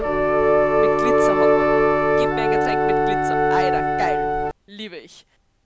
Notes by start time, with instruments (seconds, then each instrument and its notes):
0.00 bassoon D3, clarinet F#4, oboe A4, flute D5
2.29 flute F#5